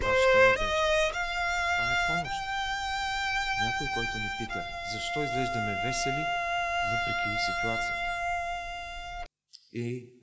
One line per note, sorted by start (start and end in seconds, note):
0.01 0.56 C5
0.56 1.12 D#5
1.12 2.24 F5
2.24 4.48 G5
4.49 9.25 F5